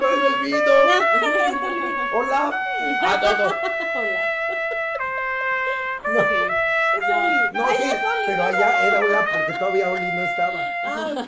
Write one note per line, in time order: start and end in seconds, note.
0.00 0.49 C#5
0.51 0.99 D5
0.99 1.24 E5
1.24 1.49 D5
1.51 2.50 C#5
2.50 3.50 F#5
3.50 4.99 E5
4.99 5.99 C5
6.03 6.49 D5
6.49 6.99 E5
7.00 7.50 F5
7.54 8.52 G5
8.52 9.01 F5
9.01 9.26 D5
9.26 9.48 D#5
9.48 10.98 F5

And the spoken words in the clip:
¡Tráeme el vino! Vi- ¡Hola! ¡Ah, no, no! Hola. Sí. Es No. Oli. No, Ay, sí, es Oli, pero ¿no? allá era Olaf porque todavía Oli no estaba. Ah, ok.